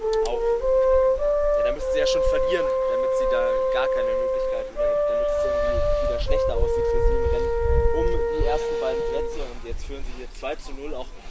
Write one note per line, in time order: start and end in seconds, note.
0.00 0.30 A4
0.31 0.60 A#4
0.60 1.18 C5
1.18 1.77 D5
1.78 4.75 C5
4.75 6.23 D5
6.26 6.53 C5
6.53 9.50 A#4